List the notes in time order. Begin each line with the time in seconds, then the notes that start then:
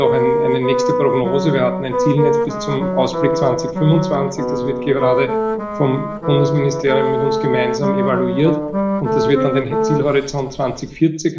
0.00 A#3
0.60 B3
1.22 F#3
1.89 B3
2.15 A#3
2.47 G#3
2.78 F#3
3.10 E3
3.74 F#3
4.34 B2
4.97 B3
5.26 A3
5.57 G#3
6.21 E3
6.86 A3
7.80 G3
8.11 F#3
8.42 D3
8.71 G3
9.03 A3
9.32 C4
9.69 A3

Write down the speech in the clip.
auch ein, eine nächste Prognose. Wir hatten ein Zielnetz bis zum Ausblick 2025. Das wird gerade vom Bundesministerium mit uns gemeinsam evaluiert. Und das wird dann den Zielhorizont 2040